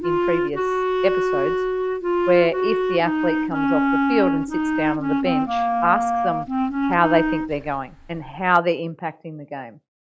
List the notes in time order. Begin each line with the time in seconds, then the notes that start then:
0.00 F4
0.53 F#4
2.00 F4
2.49 F#4
3.00 D#4
3.49 C#4
4.47 D#4
4.97 C#4
5.22 C4
5.45 A#3
6.46 C4
6.69 C#4
6.97 D#4